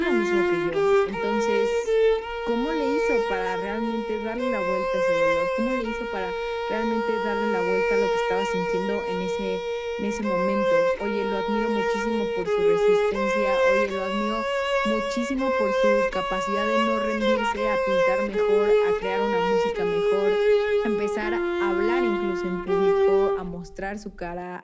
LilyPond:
\new Staff \with { instrumentName = "violin" } { \time 4/4 \tempo 4 = 82 f'4 g'8 ais'4 a'8 ais'4~ | ais'2 c''2 | ais'1~ | ais'2 c''4 ais'4~ |
ais'4 gis'4 c''4 cis''4~ | cis''4 c''4 cis''4. c''16 ais'16 | c''4 gis'4 ais'4 gis'4~ | gis'4 f'2 g'4 | }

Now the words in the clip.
lo mismo que yo. Entonces, ¿Cómo le hizo para realmente darle la vuelta a ese dolor? ¿Cómo le hizo para realmente darle la vuelta a lo que estaba sintiendo en ese, en ese momento? Oye, lo admiro muchísimo por su resistencia, oye, lo admiro muchísimo por su capacidad de no rendirse, a pintar mejor, a crear una música mejor, empezar a hablar incluso en público, a mostrar su cara,